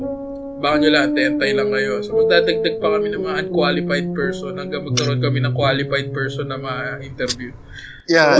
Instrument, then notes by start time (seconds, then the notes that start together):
tuba
0.00 C#4
0.70 D4
1.40 G#3
2.10 A3
2.80 G#3
3.16 F#3
3.50 F3
4.21 F#3
4.88 B2
5.61 C#3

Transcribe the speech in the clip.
abangan nyo lang. Tentay lang kayo. So, magdadagdag pa kami ng mga unqualified person hanggang magkaroon kami ng qualified person na ma-interview. Yan.